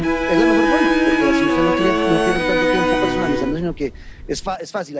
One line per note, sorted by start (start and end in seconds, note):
0.00 2.35 E4
0.00 0.62 E4
0.00 1.19 B4
0.00 1.79 G#5
0.62 1.20 D#4
1.19 1.49 C#4
1.19 2.37 C#5
1.49 1.78 B3
1.78 2.36 A3
1.78 3.55 F#5
2.36 2.94 B3
2.36 3.54 D#4
2.36 3.56 B4
2.95 3.54 B2